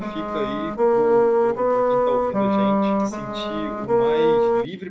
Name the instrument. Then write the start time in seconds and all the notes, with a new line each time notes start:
bassoon
0.00 G#3
0.76 A#3
1.55 B3
2.32 G3
3.10 G#3
3.87 A#3